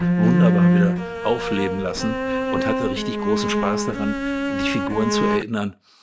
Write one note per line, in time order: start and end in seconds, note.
0.00 0.97 F3
0.97 1.95 A#3
1.99 2.95 C4
2.95 3.93 G#3
3.93 4.90 C#4
4.90 5.40 G#3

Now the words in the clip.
wunderbar wieder aufleben lassen und hatte richtig großen Spaß daran, die Figuren zu erinnern,